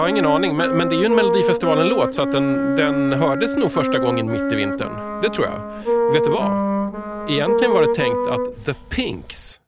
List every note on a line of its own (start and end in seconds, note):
0.00 0.53 C#4
0.56 1.06 C4
1.06 1.59 A#3
1.60 2.13 C4
2.14 3.72 C#4
3.72 4.25 C4
4.25 4.78 C#4
4.79 5.84 G#3
5.84 6.37 A#3
6.38 6.91 G3
6.91 7.44 G#3
7.44 7.96 A#3
7.96 8.50 B3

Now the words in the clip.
har ingen aning, men, men det är ju en Melodifestivalen-låt så att den, den hördes nog första gången mitt i vintern. Det tror jag. Vet du vad? Egentligen var det tänkt att The Pinks